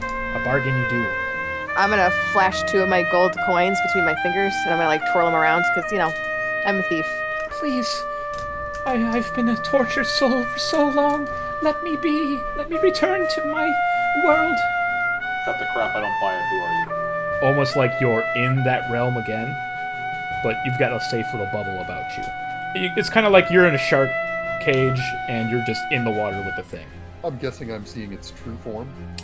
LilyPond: \new Staff \with { instrumentName = "trumpet" } { \time 4/4 \tempo 4 = 72 c''2 d''4 dis''4 | f''4 g''4 f''4 dis''4~ | dis''4 d''2.~ | d''2.~ d''16 dis''8.~ |
dis''16 f''2 fis''4 a''8.~ | a''16 d''4 e''4 fis''4.~ fis''16~ | fis''1 | e''2 fis''2 | }